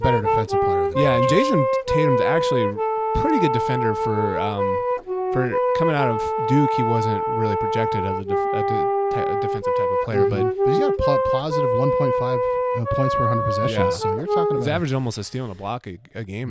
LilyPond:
\new Staff \with { instrumentName = "saxophone" } { \time 4/4 \tempo 4 = 131 ais'8 a'8 g'4 c''2 | b'2 a'2~ | a'2 b'4 fis'4 | b'4 a'2.~ |
a'2 g'2~ | g'4 b'4 g'8 fis'8 g'4 | c''4 b'2. | cis''2 b'8 a'8 gis'4 | }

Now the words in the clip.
better defensive player than yeah, and Jayson Tatum's actually pretty good defender for um for coming out of Duke. He wasn't really projected as a, def- a, de- ty- a defensive type of player, but Mhm. but he's got a pl- positive 1.5 uh, points per 100 possessions. Yeah. So you're talking about he's averaged almost a steal and a block a, a game